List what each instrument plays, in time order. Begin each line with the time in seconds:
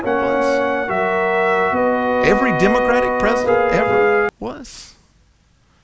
0.00 tuba A#3, trombone C#4, horn C#5, trumpet F#5
0.87 tuba F#3, trombone F#4, horn A#4, trumpet E5
1.71 tuba B3, horn B4, trumpet D#5
3.44 tuba A#3, trombone G#4, trumpet F5
3.87 tuba G#3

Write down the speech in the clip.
was. Every Democratic president ever was.